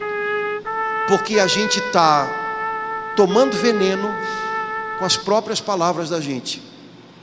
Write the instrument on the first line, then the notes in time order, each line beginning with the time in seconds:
trumpet
0.00 G#4
0.65 A4
1.32 B4
2.01 A4
3.29 G#4
3.93 A4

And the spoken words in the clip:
Porque a gente está tomando veneno com as próprias palavras da gente.